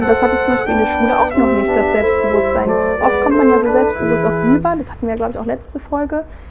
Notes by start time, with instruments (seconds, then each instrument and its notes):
0.00 tuba A3, trombone A4, horn C5, trumpet F#5
0.66 tuba B3, trombone D4, horn B4, trumpet G5
1.30 trombone C4, tuba C4, horn G4, trumpet E5
1.66 tuba B3, trombone D4
1.99 tuba A3, trombone E4, horn C5
2.30 tuba G3
2.64 tuba F#3, trombone A3, trumpet D5
2.97 tuba G#3, trombone B3, horn B4
3.30 tuba A3, trombone C4, horn A4, trumpet C5
3.64 trombone D4, trumpet B4
3.93 trombone E4, horn G#4
3.99 tuba E3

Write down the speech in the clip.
Und das hatte ich zum Beispiel in der Schule auch noch nicht, das Selbstbewusstsein. Oft kommt man ja so selbstbewusst auch rüber. Das hatten wir, glaube ich, auch letzte Folge.